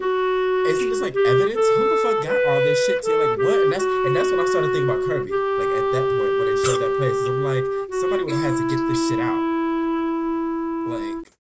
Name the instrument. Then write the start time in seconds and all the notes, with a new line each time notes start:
clarinet
0.00 F#4
1.12 G4
1.53 A4
2.26 B4
3.02 A4
3.36 G4
3.75 F#4
5.28 G4
7.88 F#4
8.26 E4